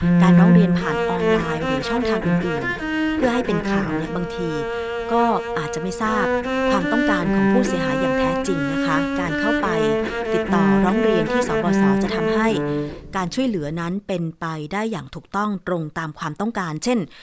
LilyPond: \new Staff \with { instrumentName = "cello" } { \time 4/4 \tempo 4 = 149 f2 ais4 a8 ais8 | c'8 ais8 a8 f8 ais8 f'8 dis'4 | ais8 gis8 g8 dis8 ais2~ | ais2. b4 |
c'4 d'4 g4 c'4~ | c'4 cis'2 d'4 | a4 ais8 a8 g4 a4 | b8 a8 g4 a4 d4 | }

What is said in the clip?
การร้องเรียนผ่านออนไลน์หรือช่องทางอื่นๆ เพื่อให้เป็นข่าวเนี่ยบางทีก็อาจจะไม่ทราบความต้องการของผู้เสียหายอย่างแท้จริงนะคะ การเข้าไปติดต่อร้องเรียนที่สบศจะทำให้การช่วยเหลือนั้นเป็นไปได้อย่างถูกต้องตรงตามความต้องการ เช่น